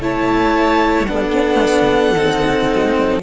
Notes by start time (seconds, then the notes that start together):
0.00 A3 E4 C#5 A5
1.05 B3 D4 A4 F#5
2.15 C4 D#4